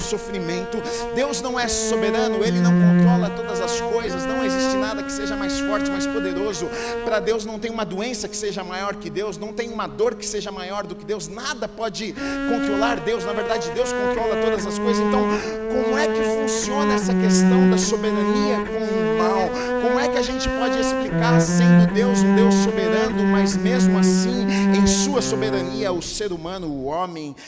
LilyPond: \new Staff \with { instrumentName = "cello" } { \time 4/4 \tempo 4 = 74 ais2 a4 f4 | ais4 c'4 cis'2 | ais4 gis2.~ | gis2. cis'4 |
ais4 b8 a8 gis4 a4~ | a8 gis8 fis4 gis4 a4 | b4 c'4 e8 f8 g4 | a8 g8 fis4 g4 c4 | }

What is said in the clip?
sofrimento? Deus não é soberano, Ele não controla todas as coisas, não existe nada que seja mais forte, mais poderoso. Para Deus não tem uma doença que seja maior que Deus, não tem uma dor que seja maior do que Deus, nada pode controlar Deus, na verdade, Deus controla todas as coisas. Então, como é que funciona essa questão da soberania com o mal? Como é que a gente pode explicar, sendo Deus um Deus soberano, mas mesmo assim, em Sua soberania, o ser humano, o homem,